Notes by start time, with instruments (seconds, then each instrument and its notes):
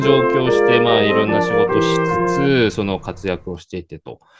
0.00 tuba A3, trombone C4, horn F4, trumpet C5
0.44 tuba G#3, trombone A#3, trumpet D5
0.84 tuba G3, horn G4, trumpet D#5
1.06 trombone C4, horn A4
1.26 tuba F3, trombone D4, horn A#4, trumpet D5
1.48 trombone A#3
1.68 tuba E3, trombone G4, trumpet C5
2.07 tuba F3, trombone F4